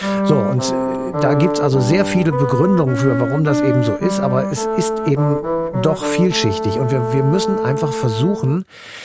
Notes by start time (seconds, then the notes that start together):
0.00 G3
0.56 C3
1.12 D3
1.71 G2
2.29 B3
2.85 C#4
3.43 D4
4.00 G3
4.54 A3
5.14 D3
5.41 E3
5.71 F#3
5.99 D3
6.29 A3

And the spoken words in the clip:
So, und äh, da gibt's also sehr viele Begründungen für, warum das eben so ist, aber es ist eben doch vielschichtig und wir, wir müssen einfach versuchen,